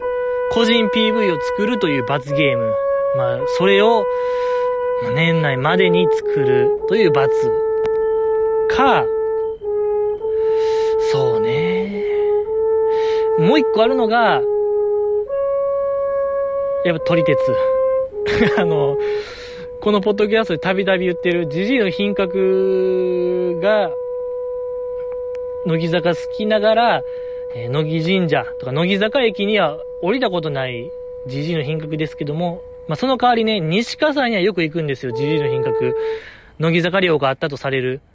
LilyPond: \new Staff \with { instrumentName = "horn" } { \time 4/4 \tempo 4 = 53 b'2 cis''4 b'4~ | b'4 a'8 gis'8 a'2~ | a'8 gis'8 a'4. gis'8 a'4~ | a'8 gis'4 cis''4. c''4 |
gis'4 b'2.~ | b'1~ | b'1~ | b'2. a'4 | }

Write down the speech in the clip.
個人 PV を作るという罰ゲーム。まあ、それを、まあ、年内までに作るという罰。か、そうね。もう一個あるのが、やっぱ撮り鉄。あの、このポッドキャストでたびたび言ってる、じじいの品格が、乃木坂好きながら、えー、乃木神社とか乃木坂駅には降りたことないじじいの品格ですけども、まあ、その代わりね、西葛西にはよく行くんですよ、じじいの品格。乃木坂寮があったとされる。